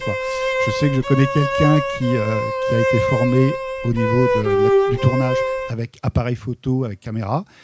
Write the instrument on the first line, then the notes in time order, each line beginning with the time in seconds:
violin
0.00 C5
1.02 C#5
2.01 C5
3.95 B4
4.44 G4
4.97 C5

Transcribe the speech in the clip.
Quoi. Je sais que je connais quelqu'un qui, euh, qui a été formé au niveau de du tournage avec appareil photo, avec caméra,